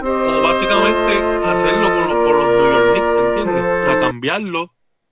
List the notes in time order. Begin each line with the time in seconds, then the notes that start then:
0.00 C4 G4 C5 D#5
0.71 A3 F4
1.40 F3 A4
2.08 A#3 A#4 D5
3.43 F3 A4 C5
3.82 D#4